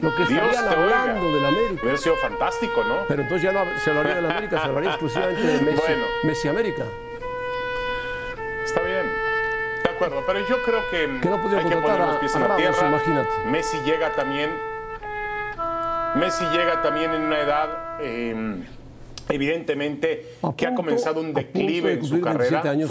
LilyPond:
\new Staff \with { instrumentName = "oboe" } { \time 4/4 \tempo 4 = 104 ais'8 gis'8 g'4 c''4 cis''8 c''8 | ais'4. gis'2~ gis'8 | ais'1~ | ais'8 b'2 a'4.~ |
a'4. b'2 a'8~ | a'1~ | a'2 gis'4 e'4~ | e'1 | }